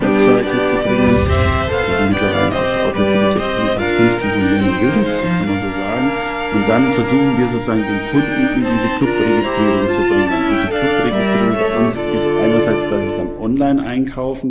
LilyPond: <<
  \new Staff \with { instrumentName = "violin" } { \time 4/4 \tempo 4 = 143 g'4 d''2 e''4 | f''4 g''8 f''8 dis''4 d''4 | dis''4 f''4 g''2 | f''1~ |
f''2~ f''8 g''4.~ | g''8 a''4 ais''2 a''8~ | a''4 g''8 f''4 e''4.~ | e''8 d''2.~ d''8 | }
  \new Staff \with { instrumentName = "violin" } { \time 4/4 d'4 g'4 b'4 c''4~ | c''4 d''4 c''4 b'4 | c''4 ais'2 c''4~ | c''4 ais'2.~ |
ais'1~ | ais'8 c''4 ais'4 c''4. | d''8 e''4 d''2 cis''8~ | cis''8 a'2.~ a'8 | }
  \new Staff \with { instrumentName = "viola" } { \time 4/4 b4 d'4 g'2 | a'4 g'2.~ | g'4 f'4 dis'2~ | dis'4 d'2.~ |
d'2~ d'8 dis'4.~ | dis'4. f'4 g'4 f'8~ | f'8 e'4 a'4 ais'4 a'8 | g'8 f'2.~ f'8 | }
  \new Staff \with { instrumentName = "cello" } { \time 4/4 g4 b4 g4 c'4 | b8 a8 b4 c'4 g4 | c'4 d'4 dis'8 d'8 c'8 ais8 | gis8 f8 ais2.~ |
ais2~ ais8 dis'4 d'8~ | d'8 c'4 d'4 e'4 f'8~ | f'8 cis'4 d'4 g4 a8~ | a8 d2.~ d8 | }
>>